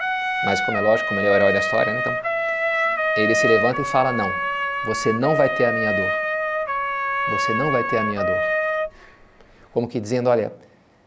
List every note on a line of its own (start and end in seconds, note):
0.00 0.73 F#5
0.73 2.22 D#5
2.23 2.97 E5
2.97 3.71 D#5
3.72 5.21 C#5
5.22 6.66 D#5
6.66 8.14 C#5
8.16 8.90 D#5